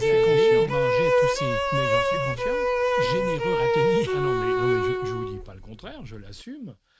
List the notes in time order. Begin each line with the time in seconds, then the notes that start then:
0.00 A4
0.68 B4
1.35 C#5
2.37 B4
3.38 A#4
4.05 F#4